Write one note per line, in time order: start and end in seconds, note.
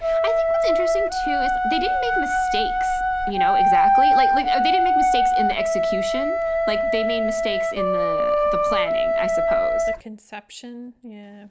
0.00 1.09 E5
1.09 3.31 F#5
3.31 4.42 G5
4.42 5.54 F#5
5.55 7.75 E5
7.75 8.84 D5
8.84 9.95 E5